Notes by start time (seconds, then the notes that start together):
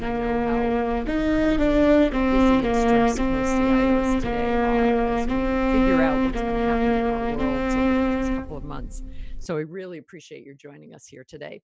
0.00 A#3
1.07 D#4
1.58 D4
2.12 C4
2.63 A#3
3.17 C4
4.23 A#3
5.28 C4
6.33 A#3
7.38 C4